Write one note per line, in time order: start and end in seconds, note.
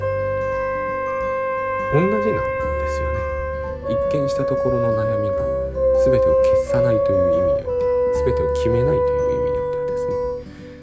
0.00 3.80 C5
3.82 5.73 C#5
5.74 6.66 C5
6.66 7.61 C#5
7.64 10.47 B4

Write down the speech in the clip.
同じなんですよね。一見したところの悩みが全てを消さないという意味においては全てを決めないという意味においてはですね。